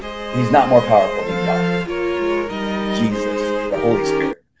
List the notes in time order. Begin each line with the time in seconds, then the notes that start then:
0.00 G#3 G#4 C5 D#5
1.22 F3 A4 F5
1.86 A#3 F4 A#4 C#5
2.18 G#3
2.46 G3 D#4 D#5
3.07 G#3 G#4 C5
3.72 D#3 G4 A#4
4.01 C#4